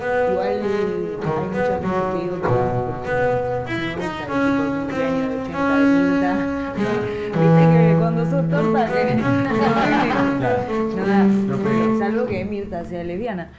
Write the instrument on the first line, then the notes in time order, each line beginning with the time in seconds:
double bass
0.00 B3
0.62 G#3
1.25 D#3
1.52 B3
1.83 F#3
2.47 B2
3.05 B3
3.66 E4
4.00 D#4
4.27 C#4
4.91 C4
5.53 C#4
6.75 G#3
7.34 E3
8.56 A3
8.88 B3
9.21 C#4
9.49 A3
9.80 D4
10.11 C#4
10.41 B3
10.68 A3
11.04 G3
11.64 A3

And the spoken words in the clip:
Igual hay muchas veces que digo que no porque no me gusta el tipo de cumpleaños de 80 de Mirta. Claro. Viste que cuando sos torta que... no, que- Claro. No da. No pega. Eh, salvo que Mirta sea lesbiana.